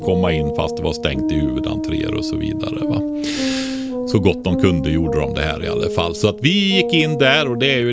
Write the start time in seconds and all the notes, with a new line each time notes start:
0.00 A#3
1.13 D#4
2.79 D4
3.36 C4
3.89 B3
4.48 C4
5.03 A#3
5.60 G#3
6.70 A#3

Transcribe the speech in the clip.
komma in fast det var stängt i huvudentréer och så vidare. Va? Så gott de kunde gjorde de det här i alla fall. Så att vi gick in där och det är ju